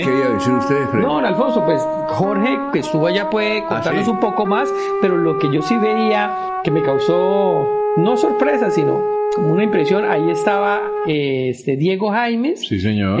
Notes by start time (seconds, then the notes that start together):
0.00 C#4
1.12 D#4
2.22 C#4
2.80 D#4
3.35 E4
3.90 F#4
4.44 G4
5.56 F#4
6.66 G#4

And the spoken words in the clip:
¿qué iba a decir usted, Freddy? No, don Alfonso, pues Jorge, que estuvo allá, puede contarnos Ah, sí. un poco más, pero lo que yo sí veía que me causó, no sorpresa, sino como una impresión, ahí estaba eh, este Diego Jaimes, Sí, señor.